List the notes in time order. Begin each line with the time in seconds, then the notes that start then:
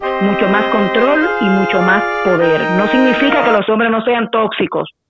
0.00 C4 G4 C5 D#5
1.20 F4 G#4 F5
1.79 D5
2.37 D#4 A#4 D#5 G5
3.29 F5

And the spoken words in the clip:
mucho más control y mucho más poder. No significa que los hombres no sean tóxicos.